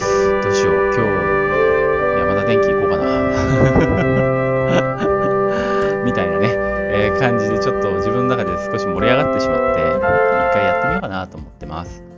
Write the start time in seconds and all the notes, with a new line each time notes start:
0.00 G3 G4 B4 D5
1.48 A3 C5
1.99 B3 D5
2.48 G3
2.99 C4 E5
3.53 C5
3.76 B4
4.00 C3 C5
4.98 G3 B4 D5
8.98 C4 C5 E5
9.50 B3
10.00 A3 A4 F5